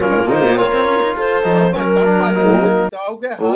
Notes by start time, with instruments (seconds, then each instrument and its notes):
0.00 cello A#3, trombone C#4, horn F4, clarinet A#4
0.27 trombone D#4, clarinet C5
0.56 trombone F4, horn A#4, clarinet C#5
0.72 cello C4
0.85 cello C#4
1.01 cello D#4
1.16 cello F4, horn A4, clarinet C5
1.43 cello F3, trombone D#4
1.73 cello F#3, trombone C#4, horn A#4, clarinet A#4
2.04 trombone D4
2.32 horn A#3, trombone D#4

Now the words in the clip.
Jogando bonito. Nossa, não, vai estar tá falhando, outro, tá algo errado.